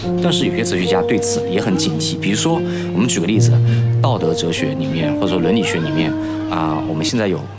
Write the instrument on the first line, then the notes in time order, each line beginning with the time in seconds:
tuba
0.02 F3
0.84 A#3
1.67 D#3
2.50 F3
3.33 A#2
4.19 A#3
4.57 C4
5.00 D4
5.41 A#3
5.84 D#4